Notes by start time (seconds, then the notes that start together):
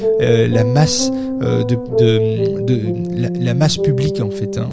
0.00 A3
0.52 B3
0.98 C4
1.43 B3
1.91 A3
2.37 G3
2.83 F3
3.76 G3